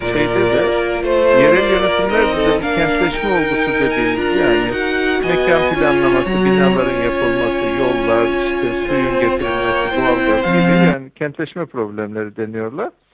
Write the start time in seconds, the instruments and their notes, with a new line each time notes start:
0.00 cello A#2, viola F4, violin A#4 D5
0.53 cello A#3
1.03 cello A3, violin C5
1.55 cello A#3, violin D5
1.82 violin A#4
2.09 cello C4, viola D#4, violin D#5
2.35 violin A4
2.60 cello A#3, viola D4, violin A#4 F5
3.12 viola D#4, cello D#4, violin G5
3.90 violin G#5
4.15 cello D4, viola F4, violin A#5
4.68 cello D#4, viola F#4, violin F#5
5.21 cello B3, violin D#5 G#5
5.74 cello C#4, viola F4, violin C#5
6.25 cello F#3, viola F#4, violin A#5
6.76 cello C#4, viola F4, violin G#5
8.87 cello C4, violin C5
9.40 cello A#3, violin C#5 G5
9.89 cello C4, viola E4, violin C5
10.42 cello F3, viola C4, violin F5